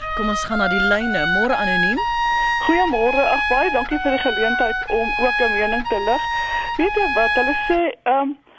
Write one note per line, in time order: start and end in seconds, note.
0.00 0.48 D#5
0.49 0.97 F5
0.99 1.47 F#5
1.48 1.96 G#5
1.96 2.92 A#5
2.92 3.89 G#5
3.89 4.86 F#5
4.87 5.84 G#5
5.84 6.79 A#5
6.79 7.76 G#5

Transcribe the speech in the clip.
Kom ons gaan na die lyne. Môre anoniem. Goeiemôre. Ag baie dankie vir die geleentheid om ook 'n mening te lig. Weet jy wat hulle sê, ehm um,